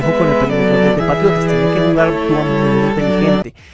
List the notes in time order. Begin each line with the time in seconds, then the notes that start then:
0.00 G#3 B3 B4 E5
0.49 F#3 A4 D5
0.97 E3 E4 G#4 E5
1.47 D5
1.96 A3 A4 C#5
2.47 G3
2.96 F#3 D4 D5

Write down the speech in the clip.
ojo con el perímetro de, Patriotas. Tiene que jugar Tua muy inteligente.